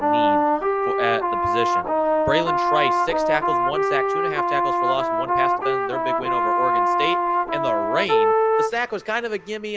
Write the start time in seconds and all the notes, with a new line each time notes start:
0.00 D4
0.61 G4
1.21 F4
1.88 D#4
2.45 F4
3.10 D#4
3.41 F4
3.72 G4
4.35 F4
4.97 E4
5.27 F4
5.61 G4
5.91 E4
6.23 F4
7.47 E4
8.08 A4